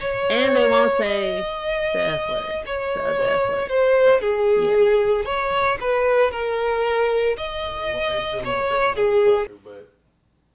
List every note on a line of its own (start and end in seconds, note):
0.00 1.05 C#5
1.05 2.63 D#5
2.66 3.68 C#5
3.68 4.21 C5
4.21 5.25 G#4
5.25 5.78 C#5
5.80 6.31 B4
6.31 7.36 A#4
7.37 8.42 D#5
8.44 8.95 C#5
8.95 9.47 G#4